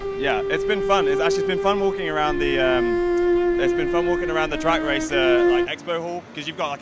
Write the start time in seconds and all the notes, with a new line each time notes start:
0.00 G4
2.23 F4
4.50 D#4
5.10 F4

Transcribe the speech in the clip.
yeah, it's been fun. It's actually been fun walking around the. Um, it's been fun walking around the Trak Racer like expo hall because you've got like